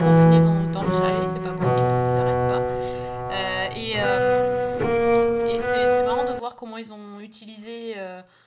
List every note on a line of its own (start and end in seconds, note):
0.00 0.80 E3
0.84 1.63 F#3
1.63 4.00 B2
4.00 4.80 B3
4.82 5.61 A#3
5.61 6.39 B3